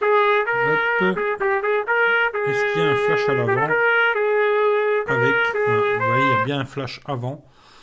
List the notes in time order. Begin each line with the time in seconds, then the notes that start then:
0.01 G#4
0.46 A#4
1.15 G#4
1.40 G4
1.62 G#4
1.87 A#4
2.33 G#4
3.46 G4
3.56 A4
3.68 A#4
4.14 G#4
5.07 A#4
5.54 G#4
5.99 C5